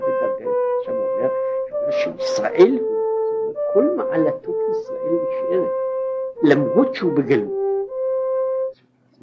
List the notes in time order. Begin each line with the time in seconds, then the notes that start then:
0.00 C5
0.43 B4
0.84 C5
1.71 D5
2.16 C5
2.48 A#4
2.69 A4
3.54 D5
3.97 C5
4.43 A4
4.84 C5
6.36 A#4
6.54 C5
7.01 A#4
7.25 G#4
7.44 G4
7.87 C5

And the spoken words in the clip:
בדרגת, עכשיו הוא אומר, שישראל הוא, זאת אומרת, כל מעלתו כישראל נשארת, למרות שהוא בגלות. אז